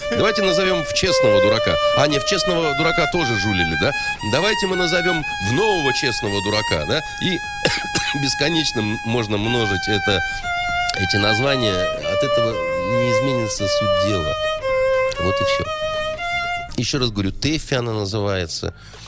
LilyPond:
\new Staff \with { instrumentName = "violin" } { \time 4/4 \tempo 4 = 115 d''2 c''4 d''4 | dis''4 f''4 g''4. gis''8 | ais''4 fis''4 gis''2 | ais''4 gis''2.~ |
gis''2 g''2 | f''4 g''4 dis''4 d''4 | c''2 d''4 dis''4 | c''4 cis''4 dis''4 f''4 | }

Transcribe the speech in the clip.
Давайте назовем в честного дурака. А, не, в честного дурака тоже жулили, да? Давайте мы назовем в нового честного дурака, да? И бесконечно можно множить это, эти названия. От этого не изменится суть дела. Вот и все. Еще раз говорю, Тэффи она называется.